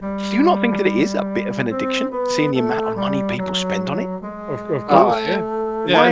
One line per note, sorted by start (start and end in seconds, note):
0.01 1.69 G3
1.69 2.10 C4
2.10 2.53 B3
2.54 2.95 A3
2.95 3.37 G3
3.37 4.21 F#3
4.21 5.06 G#3
5.06 5.90 A3